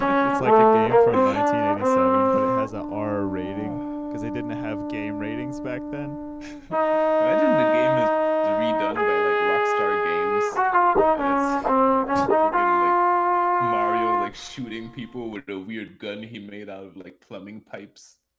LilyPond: \new Staff \with { instrumentName = "trombone" } { \time 4/4 \tempo 4 = 134 cis'4 a4 ais8 c'8 d'4 | c'2 d'2~ | d'1~ | d'2. dis'4~ |
dis'1 | gis'2.~ gis'8 fis'8 | f'8 dis'8 cis'4 c'4 cis'8 dis'8 | f'1 | }